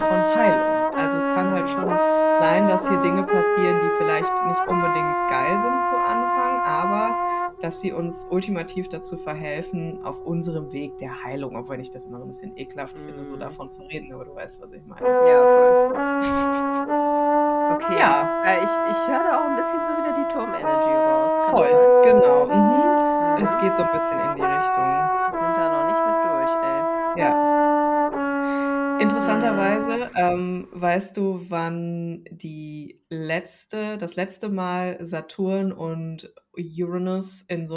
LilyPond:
\new Staff \with { instrumentName = "trombone" } { \time 4/4 \tempo 4 = 64 dis'4 cis'4 dis'4 cis'8 gis'8~ | gis'8 fis'8 f'2. | fis'1~ | fis'1 |
b4 cis'4 d'4 e'4~ | e'2 dis'4 b4 | d'4 e'4 fis'4 e'4~ | e'4 d'4 cis'2 | }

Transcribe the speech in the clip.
von Heilung. Also es kann halt Mhm. schon sein, dass hier Dinge passieren, die vielleicht nicht unbedingt geil sind zu Anfang, aber dass sie uns ultimativ dazu verhelfen, auf unserem Weg der Heilung, obwohl ich das immer so ein bisschen ekelhaft finde, so Mhm. davon zu reden, aber du weißt, was ich meine. Ja, voll. Okay, Ja. äh, ich ich höre da auch ein bisschen so wieder die Turm-Energy raus. Kann das Voll, sein? genau. Mhm. Es Mhm. geht so ein bisschen in die Richtung. Wir sind da noch nicht mit durch, ey. Ja. Mhm. Interessanterweise, ähm, weißt du, wann die letzte das letzte Mal Saturn und Uranus in so